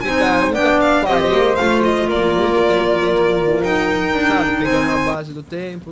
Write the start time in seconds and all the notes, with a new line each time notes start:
0.00 C4 D#4 C5 G#5
0.53 B3 D4 D5 G5
0.80 F5
1.05 C4 G4 C5 D#5
1.32 A#3
1.55 A3 F4 F5
1.83 D#5
2.07 A#3 A#4 D5
3.63 D#4 G5
4.13 D4
4.63 C4 C5 G#5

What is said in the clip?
ficar, eu nunca parei e fiquei tipo muito tempo dentro de um bowl, sabe, pegando a base do tempo.